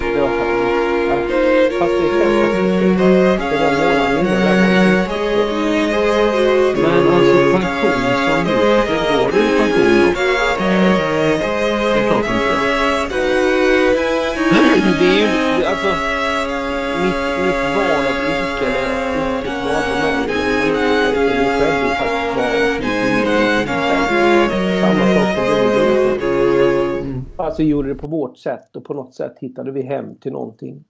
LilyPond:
<<
  \new Staff \with { instrumentName = "violin" } { \time 4/4 \tempo 4 = 71 ais'4. c''8 cis''4. dis''8 | f''4 fis''4 dis''2 | cis''4 f''4 dis''4 gis''4 | f''8 dis''2 e''4 fis''8~ |
fis''8 gis''2 e''4 f''8~ | f''2. fis''4 | gis''8 fis''8 f''4. fis''8 gis''8 fis''8 | f''4 dis''2 cis''4 | }
  \new Staff \with { instrumentName = "violin" } { \time 4/4 f'2 ais'4. c''8 | cis''2. c''4 | gis'4 cis''4 c''8 ais'8 gis'4 | cis''4. c''4 cis''4 b'8~ |
b'4 cis''8 dis''4 cis''4.~ | cis''1 | gis'2 ais'4 c''4 | cis''4. c''16 ais'16 c''4 gis'4 | }
  \new Staff \with { instrumentName = "viola" } { \time 4/4 cis'4. dis'8 f'4 fis'4 | gis'4 ais'4 gis'8 dis'8 gis'8 fis'8 | f'4 gis'2 dis'8 f'8 | fis'16 gis'16 ais'4 gis'2 fis'8~ |
fis'8 e'4 dis'4 gis'4.~ | gis'2. cis'4 | dis'4 cis'2 dis'4 | cis'8 f'8 ais'4 gis'8 fis'8 f'4 | }
  \new Staff \with { instrumentName = "cello" } { \time 4/4 ais2~ ais8 gis8 fis4 | cis'4 fis4 gis2 | cis4 cis'4 gis8 ais8 c'8 cis'8 | ais8 fis8 dis8 gis4 cis'4 dis'8~ |
dis'8 e'8 dis'8 cis'8 c'8 cis'4.~ | cis'2 c'4 ais4 | c'4 cis'4 ais4 gis4 | ais8 gis8 fis4 gis4 cis4 | }
>>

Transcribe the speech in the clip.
Det var så här, äh. Fast det känns faktiskt okej nu. Det var månaden innan det var lite strängt. Alltså. Men alltså pension som musiker, går du i pension då? Nej. Det är klart du inte gör. Nej. Vi är ju, alltså, mitt, mitt val av yrke, eller att yrket valde mig, eller hur man nu ska säga, för det skedde ju faktiskt bara att vi ville någonting väldigt, väldigt. Samma sak som du med dina polare. Mm. Alltså gjorde det på vårt sätt och på något sätt hittade vi hem till någonting,